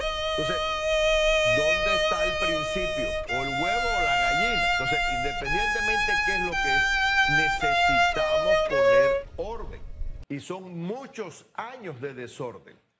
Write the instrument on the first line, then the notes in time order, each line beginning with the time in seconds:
violin
0.00 D#5
3.28 F5
5.44 G#5
6.51 G5
7.60 F5
8.14 D#5
8.70 C#5